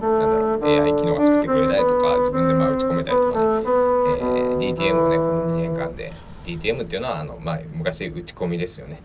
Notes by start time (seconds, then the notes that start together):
0.00 A3
0.60 D3
1.16 D4
1.46 C4
1.76 B3
2.31 C4
3.08 B3
3.32 A3
3.64 B3
4.18 B2
4.76 E3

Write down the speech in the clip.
なんだろう AI 機能が作ってくれたりとか自分でまあ打ち込めたりとかね、えー、DTM をねこの2年間で。DTM っていうのはあの、まあ、昔打ち込みですよね。